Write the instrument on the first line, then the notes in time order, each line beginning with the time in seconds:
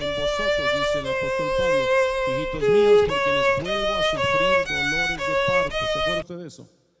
violin
0.00 D5
1.04 C5
2.60 G#4
3.08 C#5
3.65 D#5
4.17 C#5
4.65 F#5
5.18 C#5
5.70 D#5